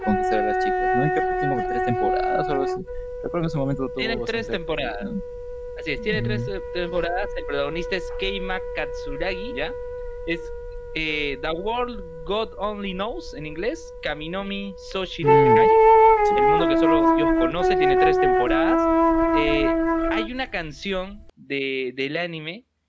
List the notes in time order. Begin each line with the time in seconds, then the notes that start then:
0.00 F#4
2.77 B4
15.23 A4
16.16 G#4
16.59 E4
17.56 F#4
18.45 E4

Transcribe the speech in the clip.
conquistar a las chicas, ¿no? Y creo que tiene como tres temporadas o algo así. Recuerdo que en ese momento todo Tiene tres temporadas. Así es, tiene tres eh, temporadas. El protagonista es Keima Katsuragi, ¿ya? Es eh, The World God Only Knows en inglés, Kaminomi Soshiri Mm. El mundo que solo Dios conoce, tiene tres temporadas. Eh, hay una canción de, del anime